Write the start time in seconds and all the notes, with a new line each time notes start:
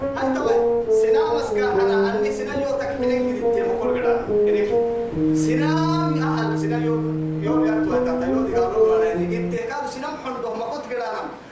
0.00 C#4
0.20 C4
0.44 A#3
0.86 A3
1.28 A#3
1.48 G#3
1.73 G3
2.11 G#3
2.55 C#4
2.97 B3
3.41 A#3
3.82 B3
4.02 A#3
4.27 G#3
4.69 A#3
5.12 D#3
7.45 D#4
7.89 B3
8.25 C4
8.52 A#3
8.73 A3
9.14 F3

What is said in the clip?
هل توي. سيناريو تكحلك جديد مقول قدام. إنك سنام أهل سيناريو يو بيأتوا تحت يو دي قالوا له يعني. إنت كانوا سنام حندهم ما كنت قدام